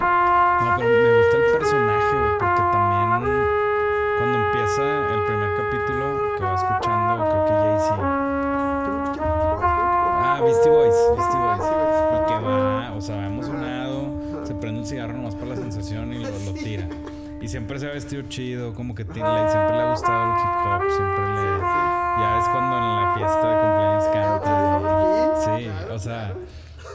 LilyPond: \new Staff \with { instrumentName = "trombone" } { \time 4/4 \tempo 4 = 75 f'4 ais'4 gis'4 f'4 | gis'1 | fis'8 f'8 dis'4 cis'4. dis'8 | f'4 ais4 f'8 dis'4 c'8 |
d'1~ | d'1 | dis'4 f'4 g'4 f'4~ | f'4 dis'4. d'8 dis'4 | }